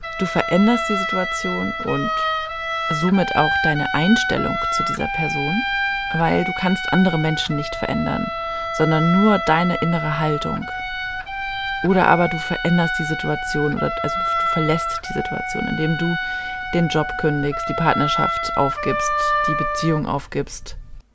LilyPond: \new Staff \with { instrumentName = "oboe" } { \time 4/4 \tempo 4 = 96 e''2. dis''4 | e''4 g''4 fis''4 e''4 | g''2 fis''2 | e''1~ |
e''4 fis''4 g''4 fis''4~ | fis''2 e''2 | fis''1 | e''2 d''2 | }